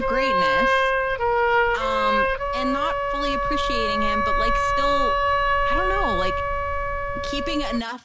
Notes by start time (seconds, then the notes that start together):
0.00 C5
1.19 A#4
1.79 C5
2.38 C#5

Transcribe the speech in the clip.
greatness, um, and not fully appreciating him, but like still, I don't know, like keeping enough